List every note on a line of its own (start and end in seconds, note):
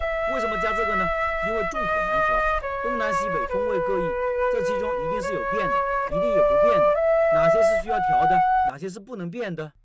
0.00 1.73 E5
1.73 2.60 D#5
2.61 3.48 C#5
3.48 5.22 B4
5.22 6.09 C#5
6.10 6.94 D5
6.94 7.81 E5
7.85 8.70 F#5